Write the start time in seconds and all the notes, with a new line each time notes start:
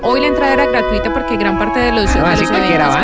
0.00 B3 F#4 B4 D#5
1.02 E4 G#5
1.55 C#5
2.01 C4 D#4 D#5
2.55 F#5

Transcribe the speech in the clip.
Hoy la entrada era gratuita porque gran parte de los, Claro, de así los cualquiera eventos